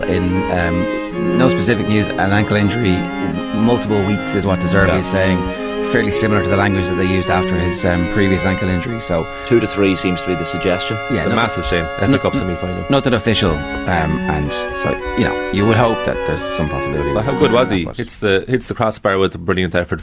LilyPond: <<
  \new Staff \with { instrumentName = "violin" } { \time 4/4 \tempo 4 = 108 gis'8 ais'8 c''4 cis''4 dis''4 | f''2 dis''4 f''4 | cis''4 dis''2 cis''4 | gis''4 ais''4 fis''2 |
f''1~ | f''1 | fis''4 a''4 gis''4 fis''4 | a''4 gis''2 fis''4 | }
  \new Staff \with { instrumentName = "violin" } { \time 4/4 dis'4 gis'2.~ | gis'1~ | gis'4 ais'4 gis'2 | cis''2 c''2 |
cis''1~ | cis''1~ | cis''2 d''8 cis''8 b'4 | cis''8 d''8 b'8 d''8 cis''8 b'8 ais'4 | }
  \new Staff \with { instrumentName = "viola" } { \time 4/4 c'8 cis'8 dis'4 f'4 dis'4~ | dis'4 cis'4 c'4 cis'8 c'8 | cis'2 c'4 f'4~ | f'4 fis'8 f'8 dis'4 gis'4~ |
gis'1~ | gis'1 | cis'4 fis'2.~ | fis'2 f'4 cis'4 | }
  \new Staff \with { instrumentName = "cello" } { \time 4/4 gis2 f4 c4 | cis8 dis8 f8 g8 gis4 cis8 dis8 | f4 fis4 gis4 cis4 | cis'4 fis4 gis2 |
cis'1~ | cis'1 | a8 gis8 fis4 b8 cis'8 d'4 | cis'8 b8 cis'4 cis4 fis4 | }
>>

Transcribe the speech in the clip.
In um, no specific news, an ankle injury, multiple weeks is what De Zerbi yeah. is saying. Fairly similar to the language that they used after his um, previous ankle injury. So two to three seems to be the suggestion. Yeah, it's a massive shame. FA Cup semi final. Nothing official, um, and so you know you would hope that there's some possibility. Well, how good was he? Hits the hits the crossbar with a brilliant effort.